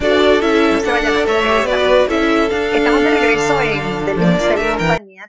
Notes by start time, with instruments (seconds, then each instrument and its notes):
0.00 cello D4, viola F#4, violin A4 D5
0.40 cello C#4, viola E4, violin E5
0.84 viola D4, cello D4, violin F#5
1.03 viola A4, violin D5
1.26 cello A3, violin C#5 E5
1.47 viola G4
1.62 cello B3, viola F#4, violin B4 D5
2.08 cello C#4, viola E4, violin A4 E5
2.49 viola D4, cello D4, violin F5
3.33 cello D3
4.16 cello F3, violin D5
4.36 cello A#3, violin F4
4.56 cello A3, violin A#4 E5
4.79 cello E3, violin G5